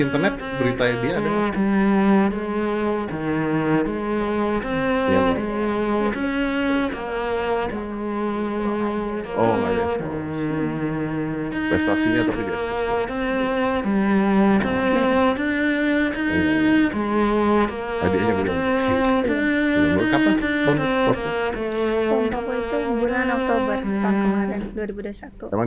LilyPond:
\new Staff \with { instrumentName = "cello" } { \time 4/4 \tempo 4 = 78 cis'8 c'8 ais8 gis8 g4 gis4 | dis4 gis4 c'4 gis4 | cis'4 ais4 gis2 | ais4 dis2 dis'4 |
ais4 c'4 g4 c'4 | d'4 dis'4 gis4 ais4 | c'4 d'4 dis'8 d'8 c'8 ais8 | a4 ais4 c'4 g4 | }